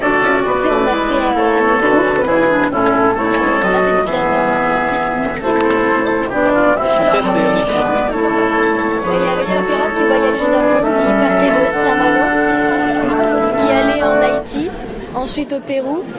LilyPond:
<<
  \new Staff \with { instrumentName = "flute" } { \time 4/4 \tempo 4 = 133 d''2. cis''4 | b'2 a'4 cis''4 | dis''4 e''2. | c''2 d''4 e''4 |
d''2 cis''2~ | cis''2. d''4 | e''2 fis''2~ | fis''4 e''2 d''4 | }
  \new Staff \with { instrumentName = "oboe" } { \time 4/4 a'4 b'2 a'4~ | a'4 gis'4 e'4 a'4~ | a'4 gis'2. | a'2 g'8 f'8 e'4 |
a'4 b'4 a'2 | b'4 a'2~ a'8 gis'8 | a'1~ | a'4. e'8 a'8 g'8 fis'4 | }
  \new Staff \with { instrumentName = "clarinet" } { \time 4/4 fis'2 e'2 | fis'4 e'8 d'8 cis'4 e'4 | fis'4 b2. | e'2 d'4 c'4~ |
c'4 b4 e'2 | gis'4 fis'4 e'4 d'4 | cis'2 d'2~ | d'2 cis'4 a4 | }
  \new Staff \with { instrumentName = "bassoon" } { \time 4/4 d'8 cis'8 b8 a8 gis4 a4 | d4 e4 a,4 a8 gis8 | fis4 e2. | a2 b4 c'4 |
fis4 gis4 a2 | f4 fis8 gis8 a4 b4 | a8 g8 fis8 e8 d8 e8 d4~ | d4 a4 a,4 d4 | }
>>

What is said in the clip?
Après, on a fait euh, un autre groupe. Oui, on a fait des pièges d'or aussi. Tout ça, c'est en utilisant. Il y avait trois pirates qui voyageaient dans le monde. Ils partaient de Saint-Malo, qui allaient en Haïti, ensuite au Pérou.